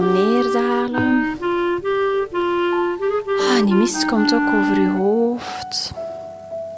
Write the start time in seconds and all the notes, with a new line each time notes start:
0.00 G4
0.90 D#4
1.39 F4
1.81 G4
2.31 F4
2.99 G4
3.09 G#4
3.25 G4
3.67 F4
3.90 D#4
4.13 D4